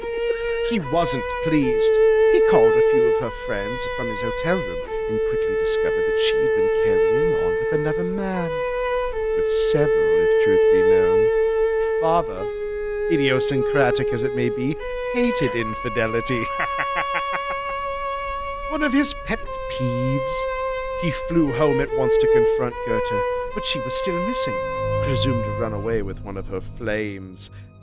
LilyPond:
\new Staff \with { instrumentName = "viola" } { \time 4/4 \tempo 4 = 74 ais'4 b'4 a'2 | b'2 a'2~ | a'2~ a'16 b'4 a'8.~ | a'2.~ a'16 gis'8.~ |
gis'2~ gis'16 b'4 cis''8.~ | cis''1 | c''2~ c''8 ais'8 a'4 | b'4 c''2. | }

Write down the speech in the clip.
He wasn't pleased. He called a few of her friends from his hotel room and quickly discovered that she had been carrying on with another man. With several, if truth be known. Father, idiosyncratic as it may be, hated infidelity. One of his pet peeves. He flew home at once to confront Gerda, but she was still missing, presumed to run away with one of her flames.